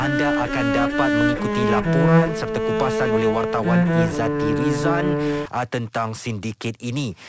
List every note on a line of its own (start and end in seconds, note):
0.00 0.45 D4
0.47 0.90 C#4
0.90 1.36 D4
1.38 1.84 G#3
1.84 2.26 E3
2.26 3.63 A3
3.63 3.86 F3
3.86 4.09 E3
4.10 5.46 D3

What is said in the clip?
Anda akan dapat mengikuti laporan serta kupasan oleh wartawan Izati Rizan uh, tentang sindiket ini.